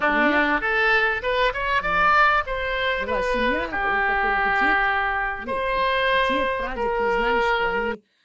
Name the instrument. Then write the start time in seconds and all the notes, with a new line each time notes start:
oboe
0.00 D4
0.60 A4
1.22 B4
1.53 C#5
1.82 D5
2.46 C5
3.06 B4
3.71 G4
5.46 C5
6.75 A#4